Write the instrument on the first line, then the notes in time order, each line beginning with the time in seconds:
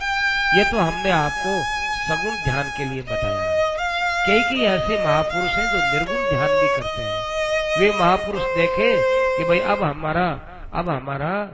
violin
0.00 G5
0.73 G#5
3.07 D#5
3.77 F5
4.55 D#5
5.30 F5
6.06 C#5
6.81 D#5
8.34 C5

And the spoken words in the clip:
ये तो हमने आपको सगुण ध्यान के लिए बताया। कई कई ऐसे महापुरुष हैं जो निर्गुण ध्यान भी करते हैं। वे महापुरुष देखे कि भाई अब हमारा अब हमारा